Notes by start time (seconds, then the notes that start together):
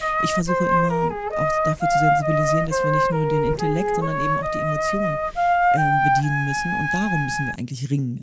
0.00 D#5
0.47 C5
0.89 A#4
1.09 G#4
1.30 D#5
1.80 F5
2.21 D#5
2.70 C5
3.11 A#4
3.58 G#4
4.01 C#5
4.42 D#5
5.35 F5
5.76 G5
6.22 G#5